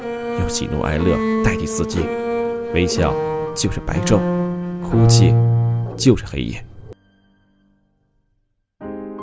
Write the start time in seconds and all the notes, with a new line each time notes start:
0.00 A#3
0.99 A3
1.99 A#3
2.96 D#3
3.94 F3
4.93 A#2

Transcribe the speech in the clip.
用喜怒哀乐代替四季，微笑就是白昼，哭泣就是黑夜。